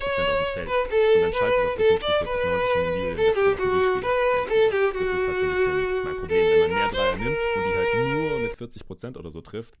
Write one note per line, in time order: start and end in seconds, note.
0.00 0.65 C#5
0.66 0.89 B4
0.91 1.32 A4
1.32 1.77 B4
1.78 2.00 A4
2.01 2.23 D5
2.25 3.14 B4
3.16 3.35 A4
3.35 3.57 G4
3.58 4.02 F#4
4.02 4.47 B4
4.49 4.71 A4
4.71 4.94 G4
4.94 6.28 F#4
6.28 6.69 A4
6.69 6.92 A#4
6.92 7.15 C5
7.18 8.52 A#4